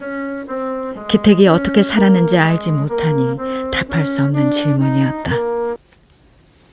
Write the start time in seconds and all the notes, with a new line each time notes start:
0.00 C#4
0.47 C4
0.94 G#3
1.45 C#4
1.95 A#3
2.38 G#3
2.88 A#3
3.36 C4
3.88 C#4
4.32 D4
4.79 D#4
5.29 A#3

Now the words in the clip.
기택이 어떻게 살았는지 알지 못하니 답할 수 없는 질문이었다.